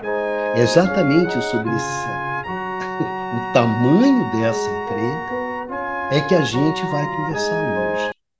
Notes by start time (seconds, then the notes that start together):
0.00 G#3 D#4 C5 G#5
0.83 C#4 G#4 F5
1.22 D#4 F#5
1.64 C#3 F4 C#5 G#5
2.43 F#3 F#4 A#5
4.48 G#3
4.86 A#3
5.29 B3
5.68 C#4 F4 G#5
6.52 F#3 F#4 A#5
6.90 F4
7.31 G#3 D#4 G#5
7.73 C5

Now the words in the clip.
É exatamente sobre esse, o tamanho dessa encrenca é que a gente vai conversar hoje.